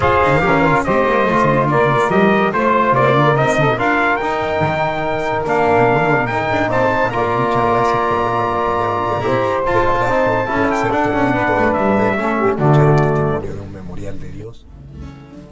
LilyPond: <<
  \new Staff \with { instrumentName = "trumpet" } { \time 4/4 \tempo 4 = 143 f''2 dis''2 | d''4 dis''4 c''4 d''4 | dis''4 f''4 g''2~ | g''4 f''2 g''4 |
a''4 ais''2.~ | ais''2. a''4~ | a''4. g''8 fis''2 | e''2 d''2 | }
  \new Staff \with { instrumentName = "saxophone" } { \time 4/4 c''4 ais'4 c''2 | ais'2 c''4. ais'8~ | ais'8 a'8 ais'2.~ | ais'1 |
c''4 d''2.~ | d''2 c''2~ | c''4 a'2 b'4~ | b'4 a'8 g'8 fis'2 | }
  \new Staff \with { instrumentName = "trombone" } { \time 4/4 gis'4 g'8 f'8 g'4 f'4~ | f'4 g'4 f'2 | dis'4 f'4 dis'2~ | dis'4 d'2 dis'4~ |
dis'4 f'2.~ | f'2 g'4 f'4 | dis'4 e'4 d'2~ | d'4 cis'4 a2 | }
  \new Staff \with { instrumentName = "double bass" } { \time 4/4 f'8 dis'8 cis'4 c'8 ais8 a4 | ais4 g4 a4 ais4 | c'4 d'4 dis'4 dis4~ | dis4 ais2 dis'8 d'8 |
c'4 ais2.~ | ais2 e'4 f'4 | c'4 cis'4 d'8 cis'8 b8 a8 | g4 a4 d2 | }
>>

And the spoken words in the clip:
Y hemos vencido y seguiremos venciendo con la ayuda del Señor. Amén. Amén. Bueno, mi, mi hermano Ricardo, muchas gracias por habernos acompañado el día de hoy. De verdad fue un placer tremendo el poder escuchar el testimonio de un memorial de Dios.